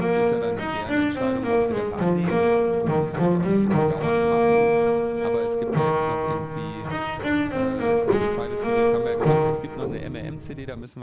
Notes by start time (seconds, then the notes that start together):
0.00 A#3
0.58 D#4
0.88 D4
1.15 C4
1.43 A#3
1.72 G#3
1.99 F3
2.29 A#3
2.87 D#3
3.18 F3
3.44 G3
3.73 D#3
4.01 A#3
5.75 D#3
6.91 D#4
7.23 D4
7.51 C4
7.79 A#3
8.10 G#3
8.63 A#3
9.25 D#3